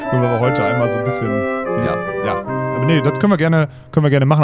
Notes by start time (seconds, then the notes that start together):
0.00 C#4 E4 E5 A5
0.22 G5
0.40 D4 A4 D5 F5
0.63 C4
0.81 B3 G4 G5
1.05 F5
1.24 C4 C5 E5
1.65 F3 G#4 D5
2.04 G3 G4 B4
2.24 F4
2.44 C3 D#4 G4 C5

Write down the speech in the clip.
Nur weil wir heute einmal so ein bisschen. Mhm. Ja. ja. Aber nee, das können wir gerne, können wir gerne machen.